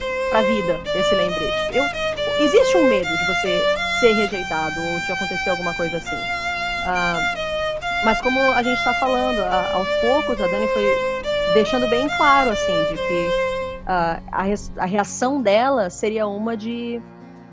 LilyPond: \new Staff \with { instrumentName = "violin" } { \time 4/4 \tempo 4 = 139 c''2 d''4 dis''4 | f''8 dis''8 d''4 c''4 f''4 | d''8. f''4~ f''16 g''2~ | g''2 f''2 |
g''8 f''8 dis''4 f''4 g''4 | f''4 dis''4 d''2 | c''2 d''4 dis''4 | f''4 d''4 c''2 | }